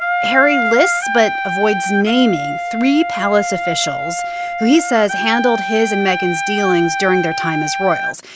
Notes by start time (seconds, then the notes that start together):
0.00 F5
1.01 G5
2.05 F5
5.08 G5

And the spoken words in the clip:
Harry lists but avoids naming three palace officials who he says handled his and Meghan's dealings during their time as royals.